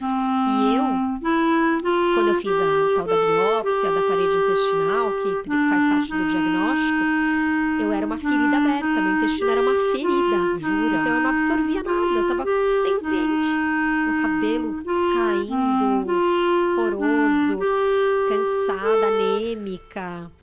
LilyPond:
\new Staff \with { instrumentName = "clarinet" } { \time 4/4 \tempo 4 = 99 c'2 e'4 f'4 | g'4 a'4 g'2~ | g'4 d'4 dis'2~ | dis'4. d'4 dis'4 g'8~ |
g'8 f'4 dis'2 f'8~ | f'8 g'4 dis'2~ dis'8~ | dis'8 f'4 c'4 f'4. | d'4 g'2 a'4 | }